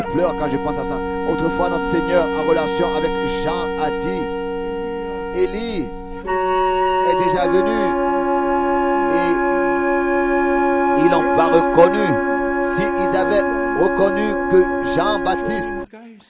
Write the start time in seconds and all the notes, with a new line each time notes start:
0.00 F#3 C#4 A#4 F#5
6.23 F#4 C#5 A#5
7.35 C#4 F4 G#5